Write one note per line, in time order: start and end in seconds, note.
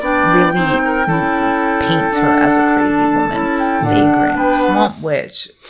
0.00 0.53 B3
0.00 0.52 D4
0.00 0.53 D5
0.00 2.14 G5
0.52 1.07 C4
0.52 1.04 D#4
0.52 0.81 C5
0.84 1.07 A#4
1.07 2.11 C#4
1.07 2.13 E4
1.07 4.35 A4
2.11 3.29 D4
2.11 3.30 D4
2.11 2.78 F#5
2.78 3.57 A5
3.30 3.82 C#4
3.30 3.83 E4
3.58 3.84 G5
3.82 4.35 D4
3.82 4.87 D4
3.82 4.36 F#5
4.35 4.87 B3
4.35 4.87 B4
4.35 4.62 G5
4.62 4.87 F#5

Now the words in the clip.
really paints her as a crazy woman, mm-hmm. vagrant, swamp witch,